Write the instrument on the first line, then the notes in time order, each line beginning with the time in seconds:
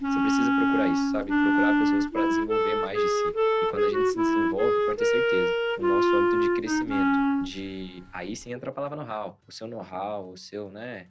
clarinet
0.00 C#4
1.26 D4
2.11 E4
2.47 A4
2.92 G#4
3.33 A4
3.74 G#4
3.91 F#4
4.13 E4
4.54 G#4
4.97 A#4
5.79 F4
6.62 D#4
6.86 C#4